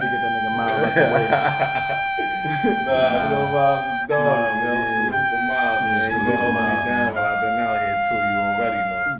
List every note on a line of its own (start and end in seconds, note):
0.00 4.07 G5
4.10 5.11 G#5
5.11 6.09 G5
6.09 7.10 G#5
7.15 9.18 F5